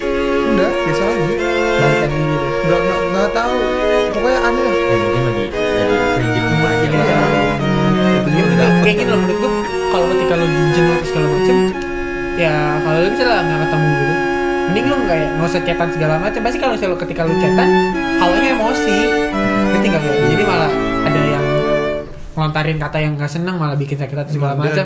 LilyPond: <<
  \new Staff \with { instrumentName = "violin" } { \time 4/4 \tempo 4 = 87 cis''2 f''4 cis''4~ | cis''4 dis''4 cis''2 | dis''8 f''8 fis''4 f''4 dis''4 | gis''4 ais''2 gis''4 |
ais''4 gis''2.~ | gis''1~ | gis''4 a''4 gis''4 fis''4 | e''8 fis''16 g''16 fis''4 e''4 d''4 | }
  \new Staff \with { instrumentName = "violin" } { \time 4/4 gis'4 ais'4 c''4 ais'4~ | ais'4 fis'8 gis'8 ais'2 | gis'4 ais'4 b'4 ais'8 c''8 | cis''1~ |
cis''1~ | cis''1~ | cis''2. a'4 | b'4 a'8 g'4 fis'4. | }
  \new Staff \with { instrumentName = "viola" } { \time 4/4 f'1~ | f'4 dis'4 f'2 | dis'2 d'4 dis'4 | gis'2 fis'4 f'4 |
fis'4 f'2.~ | f'1~ | f'4 fis'4 e'4 d'4~ | d'2 cis'4 a4 | }
  \new Staff \with { instrumentName = "cello" } { \time 4/4 cis'4 ais4 a4 ais4~ | ais4 b4 ais2 | b4 ais4 gis4 fis4 | f4 fis8 gis8 ais8 c'8 cis'8 b8 |
ais8 fis8 cis'2.~ | cis'1~ | cis'4 fis4 cis'4 d'4 | g4 a4 a,4 d4 | }
>>